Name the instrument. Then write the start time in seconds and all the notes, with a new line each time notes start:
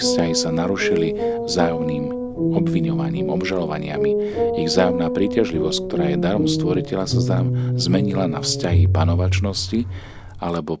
tuba
0.00 B3
0.79 G#3
1.18 A#3
1.56 B3
2.36 E3
3.14 F#3
3.93 G#3
4.35 A#3
4.73 B3
5.53 F#3
5.92 F3
6.34 D#3
6.70 C#3
7.11 B2
7.90 C#3
8.68 F#2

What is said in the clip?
vzťahy sa narušili vzájomným obviňovaním, obžalovaniami. Ich vzájomná príťažlivosť, ktorá je darom stvoriteľa, sa zmenila na vzťahy panovačnosti alebo